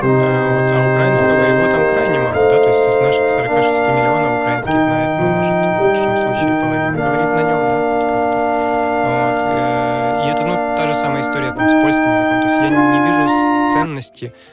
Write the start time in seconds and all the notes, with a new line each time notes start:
0.00 C3 D#4 G4 C5
1.18 C4
1.75 A#3
2.32 A3 C5 F5
3.46 A#3 D4 A#4
4.62 D#3 D#4 G5
5.17 F3
5.78 G3
6.37 D#3
6.93 A#3 D4 F5
11.55 D#4 G5
12.68 D4 G#5
12.74 F4
13.26 A#5